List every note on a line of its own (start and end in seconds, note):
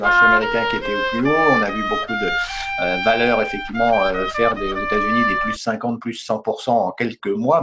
0.03 0.40 F4
0.40 0.81 A#4
0.81 1.22 C5
1.24 1.65 D5
1.68 2.07 D#5
2.07 2.47 F5
2.47 3.71 G5
3.74 3.92 F5
3.92 4.12 G5
4.13 4.33 D#5
4.33 4.54 D5
4.55 4.75 D#5
4.75 5.56 D5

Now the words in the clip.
marchés américains qui étaient au plus haut. On a vu beaucoup de euh, valeurs, effectivement, euh, faire aux États-Unis des plus 50, plus 100% en quelques mois,